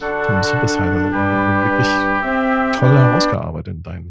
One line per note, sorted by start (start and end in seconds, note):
0.00 1.12 D3
0.00 2.23 D4
0.00 1.11 F#4
0.00 1.12 A4
1.11 1.67 G3
1.11 3.34 G4
1.11 2.21 B4
1.67 2.23 G2
2.21 2.78 C4
2.21 2.79 C4
2.21 2.77 E5
2.78 3.34 B3
2.78 3.34 D4
2.78 3.34 D5